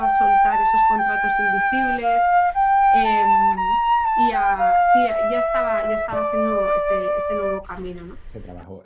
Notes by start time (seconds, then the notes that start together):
0.00 G5
0.50 A5
0.97 G5
2.01 F5
2.54 G5
3.03 A5
3.56 A#5
4.06 A5
4.32 G5
4.58 F5
5.08 E5
6.11 D5